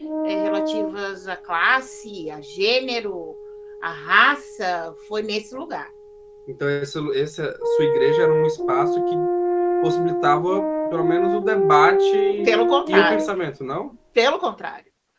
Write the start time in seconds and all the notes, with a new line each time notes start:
0.00 D#4
0.94 G#4
7.61 A#4
8.58 F4
10.47 D#4
10.94 F4
11.41 G4
12.37 F4
12.84 D#4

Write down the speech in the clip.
é, relativas à classe, a gênero, a raça, foi nesse lugar. Então, esse, essa sua igreja era um espaço que possibilitava, pelo menos, o debate e o pensamento, não? Pelo contrário.